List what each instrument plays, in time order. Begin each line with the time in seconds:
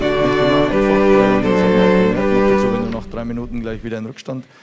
0.00 cello D3, viola D4, violin F#4 D5
0.70 cello G3, violin G4 B4
1.42 cello F#3, violin A4 C5
2.15 cello G3, violin G4 B4